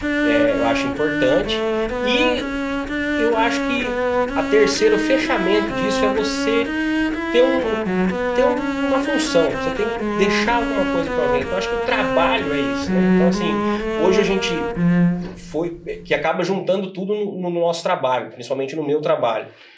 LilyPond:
\new Staff \with { instrumentName = "cello" } { \time 4/4 \tempo 4 = 126 d'4 cis'4 d'4 a4 | b4 cis'4 d'4 cis'4 | b4 cis'4 dis'4 e'4 | c'4 cis'4 dis'4 e'4 |
a8 fis8 b4 cis'4 dis'8 cis'8 | c'8 ais8 gis4 cis'4~ cis'16 b8. | ais4 c'4 cis'4 fis4 | gis4 a4 ais4 f4 | }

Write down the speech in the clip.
é, eu acho importante. E eu acho que a terceiro fechamento disso é você ter um ter uma função, você tem que deixar alguma coisa para alguém. Então acho que o trabalho é isso, né? Então assim, hoje a gente foi que acaba juntando tudo no, no nosso trabalho, principalmente no meu trabalho,